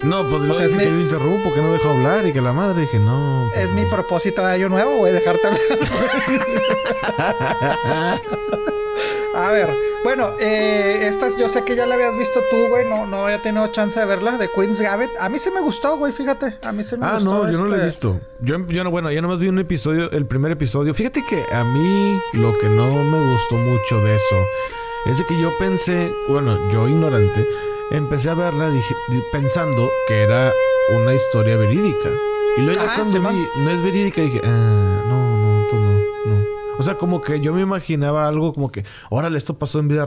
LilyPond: \new Staff \with { instrumentName = "violin" } { \time 4/4 \tempo 4 = 51 g'4 a'4 ais'2 | a'4 c''4 ais'4 gis'4~ | gis'4 g'4 c''4 ais'4~ | ais'2 c''2~ |
c''2 ais'4 gis'8 ais'8 | c''4 ais'4 gis'2 | ais'4 c''2 gis'4 | ais'4 gis'2. | }